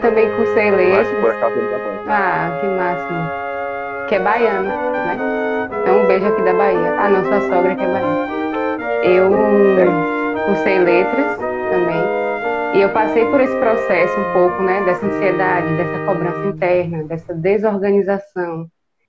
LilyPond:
<<
  \new Staff \with { instrumentName = "trumpet" } { \time 4/4 \tempo 4 = 116 dis''1 | f''1 | fis''4 g''16 fis''16 g''8 fis''4 e''4 | c''4 d''4 e''8 f''8 g''4~ |
g''4 f''4 dis''4 f''4 | g''4 f''4 dis''4 f''4~ | f''4 g''8 f''8 dis''2 | d''4 dis''2. | }
  \new Staff \with { instrumentName = "horn" } { \time 4/4 c''1 | cis''1~ | cis''4 b'4 a'4 b'4 | a'4. g'4. c''4 |
ais'8 c''8 d''4 c''4 ais'4~ | ais'4. gis'8 fis'4 b'4 | ais'2 c''2 | ais'1 | }
  \new Staff \with { instrumentName = "trombone" } { \time 4/4 gis'1~ | gis'1 | fis'8 e'8 d'4 dis'4 b4 | e'4 d'4 c'8 d'8 dis'8 f'8 |
g'8 a'8 ais'8 gis'8 g'4 f'4 | dis'4 d'4 dis'2 | d'4 dis'8 f'8 g'4 f'4~ | f'4 g'2. | }
  \new Staff \with { instrumentName = "tuba" } { \time 4/4 gis1 | cis'1 | ais4 b4 c'4 gis4 | a4 b4 c'4. d'8 |
dis'4 ais4 c'4 d'4 | dis'4 ais4 b8 ais8 gis4 | ais4 dis'8 d'8 c'8 ais8 gis8 f8 | ais4 dis2. | }
>>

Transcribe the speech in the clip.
também cursei letras. Márcia, por acaso, é minha mãe. Ah, que máximo. Que é baiana, né? Então, um beijo aqui da Bahia. Ah, não, sua sogra que é baiana. Eu é. cursei letras também. E eu passei por esse processo um pouco, né, dessa ansiedade, dessa cobrança interna, dessa desorganização